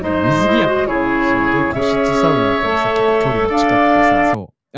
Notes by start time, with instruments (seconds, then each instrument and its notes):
0.00 bassoon G#3, clarinet D#4, oboe C5, flute D#5
0.44 clarinet E4
0.66 clarinet F#4
0.86 bassoon C#3, clarinet E4, oboe G#4, flute C#5
1.72 bassoon C#4, clarinet G#4, oboe C#5, flute E5
2.63 bassoon A3, clarinet A4
3.49 bassoon D4, oboe D5, flute F5